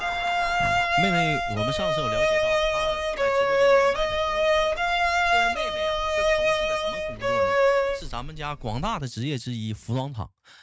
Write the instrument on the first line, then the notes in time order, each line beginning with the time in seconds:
violin
0.00 F5
1.56 D#5
3.17 C#5
3.95 D#5
4.76 F5
5.55 D#5
7.21 C#5